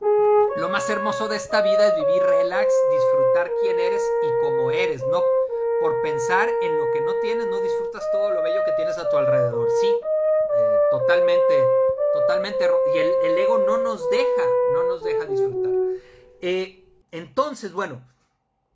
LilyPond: \new Staff \with { instrumentName = "horn" } { \time 4/4 \tempo 4 = 120 gis'4 cis''2 dis''4 | cis''4 c''2 ais'4~ | ais'2 c''4 ais'4~ | ais'1 |
dis''2 d''4 ais'4 | dis''4 d''4 c''2 | d''4 c''2. | b'2 a'8 g'8 fis'4 | }